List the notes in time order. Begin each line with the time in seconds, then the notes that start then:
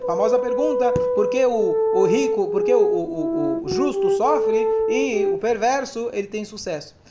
0.00 B4
1.50 A4
2.41 G#4
3.03 E4
3.63 F#4
3.92 G4
4.21 A4
5.11 G4